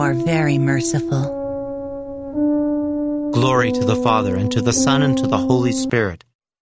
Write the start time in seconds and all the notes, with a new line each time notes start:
0.00 E4
1.17 C#4
2.33 D4
3.54 B3
4.74 C4